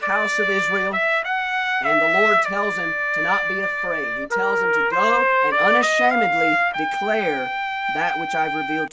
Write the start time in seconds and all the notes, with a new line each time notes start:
0.01 D5
0.92 E5
1.24 F#5
1.84 E5
2.45 D5
4.30 A#4
4.91 C5
5.51 D5
5.82 D#5
6.11 F5
6.73 G5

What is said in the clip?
house of Israel. And the Lord tells him to not be afraid. He tells him to go and unashamedly declare that which I've revealed